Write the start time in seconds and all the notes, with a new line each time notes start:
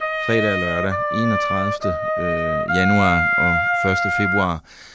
0.00 D#5
0.90 D5
1.80 D#5
2.67 F5